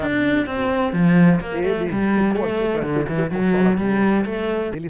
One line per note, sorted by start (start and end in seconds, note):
0.01 0.46 D4
0.46 0.92 C4
0.92 1.40 F3
1.40 1.63 A#3
1.63 1.87 A3
1.91 2.35 G3
2.35 2.82 A3
2.82 3.06 D3
3.08 3.30 E3
3.30 3.77 F#3
3.77 4.24 G3
4.25 4.72 A3